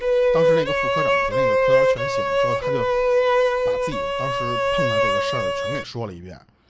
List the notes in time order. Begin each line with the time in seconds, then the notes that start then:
0.00 B4
0.66 C#5
1.30 C5
1.97 C#5
2.61 B4
3.91 C#5